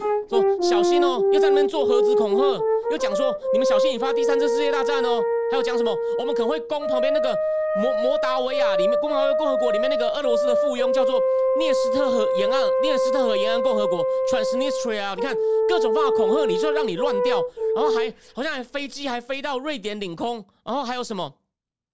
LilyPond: \new Staff \with { instrumentName = "horn" } { \time 4/4 \tempo 4 = 106 gis'8 g'8 f'4 g'4 gis'4 | g'8 a'8 ais'16 c''16 d''8 c''4 ais'4~ | ais'1 | dis''2. d''4 |
dis''2 d''4 c''4~ | c''1~ | c''2~ c''8. ais'16 a'4~ | a'2 b'4 a'4 | }